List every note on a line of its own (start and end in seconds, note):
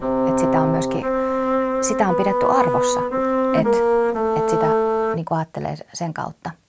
0.00 1.01 C3
1.01 2.05 C4
2.07 3.10 B3
3.10 3.62 C4
3.63 4.13 A#3
4.13 5.17 A3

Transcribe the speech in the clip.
että sitä on myöskin, sitä on pidetty arvossa. Mm. Että et sitä niin kuin ajattelee sen kautta.